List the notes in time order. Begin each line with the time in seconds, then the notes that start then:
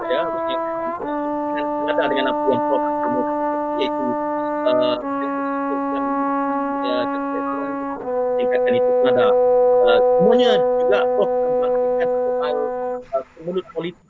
0.00 E4
1.01 D4
5.00 C#4
8.02 B3